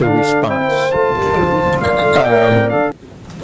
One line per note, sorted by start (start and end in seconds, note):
0.00 0.47 D4
0.00 0.46 D4
0.00 0.48 A4
0.00 0.44 F5
0.46 0.68 C4
0.46 0.90 E4
0.46 1.15 C5
0.46 0.91 G5
0.68 0.90 A#3
0.91 1.15 A3
0.91 2.25 F4
0.91 1.80 A5
1.15 1.35 G3
1.15 1.37 A#4
1.35 1.80 F3
1.35 1.82 C5
1.80 2.01 A#3
1.80 2.92 D5
1.80 2.24 F5
2.01 2.23 A3
2.24 2.50 A#3
2.24 2.71 A#4
2.24 2.68 G5
2.51 2.69 C4
2.69 2.91 D4
2.69 2.92 A4
2.69 2.91 F5